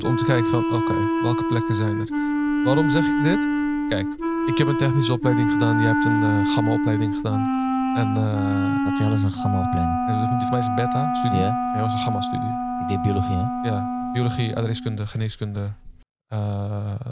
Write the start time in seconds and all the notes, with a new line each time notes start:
0.00 E4
2.08 D4
4.18 E4
5.19 D4
7.26 C4
8.29 C#4
9.32 B3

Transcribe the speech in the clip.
om te kijken van, oké, welke plekken zijn er? Waarom zeg ik dit? Kijk, ik heb een technische opleiding gedaan. Jij hebt een eh gamma-opleiding gedaan. En eh, Wat de hel is een gamma-opleiding? die van mij is beta-studie. Ja. Die van jou is een gamma-studie. Ik deed biologie, hè? Ja, biologie, adreskunde, geneeskunde. eh,